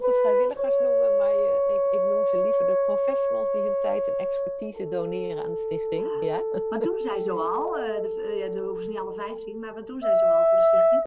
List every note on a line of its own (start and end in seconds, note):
0.00 0.53 B4
0.56 4.74 C#5
4.74 10.00 A4
10.01 11.06 E5